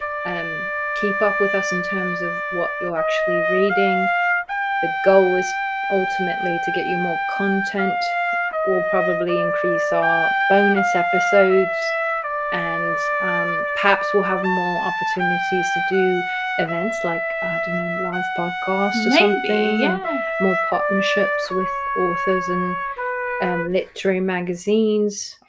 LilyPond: \new Staff \with { instrumentName = "trumpet" } { \time 4/4 \tempo 4 = 81 d''1 | dis''4 f''4 g''2~ | g''2~ g''8 f''4 dis''8~ | dis''8 d''4 g''4 f''4 e''8~ |
e''8 d''2. a''8~ | a''8 g''4 fis''4 e''4.~ | e''8 fis''2~ fis''8 e''4 | d''4 cis''2 b'4 | }